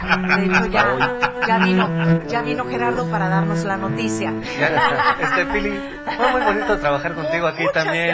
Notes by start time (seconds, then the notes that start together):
0.01 F#3
0.74 B3
1.47 F#3
1.84 E3
2.23 D3
2.59 B2
2.96 E3
3.69 A2
4.44 B3
5.16 C#4
5.93 D4